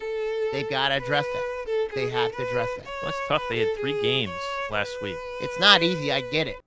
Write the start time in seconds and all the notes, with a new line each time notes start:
0.00 A4
0.98 B4
1.65 A4
1.90 G#4
2.12 A4
2.32 B4
2.85 C#5
3.35 B4
3.53 A4
3.76 G#4
4.25 C#5
4.71 B4